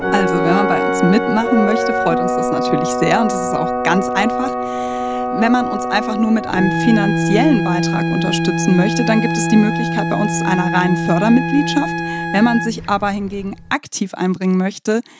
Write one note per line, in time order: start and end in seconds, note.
0.00 1.37 F#3
0.00 1.42 C#4
0.00 1.41 A#4
0.00 2.11 F#5
1.37 2.08 A#3
1.37 6.53 F#4
1.37 2.12 C#5
2.08 6.49 B3
2.08 12.71 B4
2.08 6.52 D#5
6.53 12.72 E3
6.53 12.71 E4
6.53 12.70 G#5